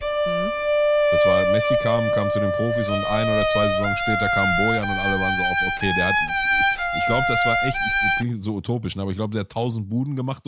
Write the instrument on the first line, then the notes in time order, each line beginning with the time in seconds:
violin
0.01 D5
2.88 D#5
3.84 F5
4.81 G5
5.80 G#5
6.28 G5
6.77 F5
7.73 G5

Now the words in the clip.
Mhm. Das war, Messi kam, kam zu den Profis und ein oder zwei Saisons später kam Bojan und alle waren so auf, okay, der hat, ich, ich, ich glaube, das war echt, ich, das klingt so utopisch, ne, aber ich glaube, der hat tausend Buden gemacht